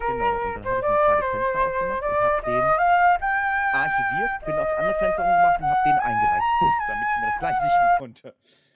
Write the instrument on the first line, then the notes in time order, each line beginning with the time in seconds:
flute
0.00 A#4
0.64 C5
0.82 D5
1.21 C5
2.01 D5
2.43 D#5
2.77 F5
3.21 G5
4.41 D#5
5.17 F5
5.60 F#5
5.99 G#5
6.39 A#5
6.79 G#5
7.40 F#5
7.59 F5